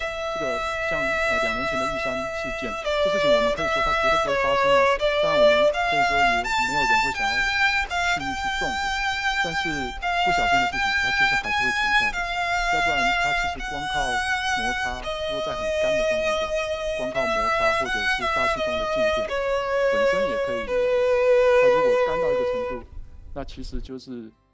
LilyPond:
\new Staff \with { instrumentName = "violin" } { \time 4/4 \tempo 4 = 84 e''1 | d''4 e''4 cis''4 d''4 | f''4 a''4 g''4 f''8 g''8~ | g''2 f''4 g''4 |
gis''4 f''2 fis''4~ | fis''4 dis''2. | e''4 fis''8 e''8 dis''4 cis''4~ | cis''4 b'2. | }